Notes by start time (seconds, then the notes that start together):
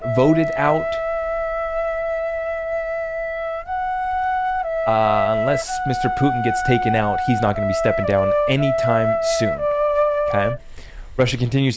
0.00 E5
3.65 F#5
4.62 E5
5.65 F#5
7.53 E5
8.03 D5
8.57 E5
9.58 D5